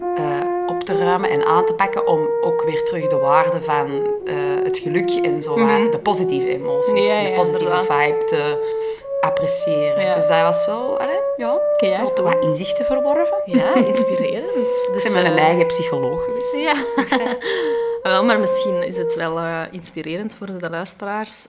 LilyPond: \new Staff \with { instrumentName = "horn" } { \time 4/4 \tempo 4 = 100 f'4. g'8 a'4 ais'4~ | ais'4 c''4 ais'8 gis'8 fis'4 | f'4 ais'4 fis'4 b'4 | a'2. cis''4 |
d''2 cis''4 d''4 | c''4 d''4. c''4. | b'1 | ais'8 b'8 ais'4 c''4. ais'8 | }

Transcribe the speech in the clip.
eh, op te ruimen en aan te pakken om ook weer terug de waarde van eh, het geluk en zo, wat- de positieve emoties Ja, en de positieve vibe te appreciëren. Ja. Dus dat was wel, allee, ja, wat, cool. wat inzichten verworven. Ja, inspirerend. Dus, Ik ben mijn eh, eigen psycholoog geweest. Ja. Ah, wel, maar misschien is het wel inspirerend voor de luisteraars.